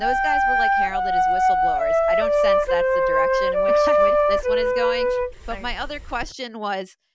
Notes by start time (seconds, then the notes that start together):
0.00 G5
0.90 F#5
1.78 E5
2.21 D5
2.67 C5
3.53 D5
4.42 B4